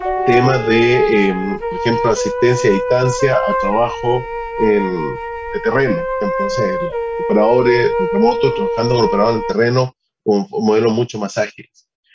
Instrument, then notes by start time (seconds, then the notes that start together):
flute
0.00 F#4
0.51 G#4
1.60 A#4
2.14 B4
3.19 C5
3.71 A#4
5.86 C5
6.91 A#4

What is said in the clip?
temas de, em, por ejemplo, asistencia a distancia a trabajo en, de terreno. Entonces, operadores remotos trabajando con operadores en terreno con modelos mucho más ágiles.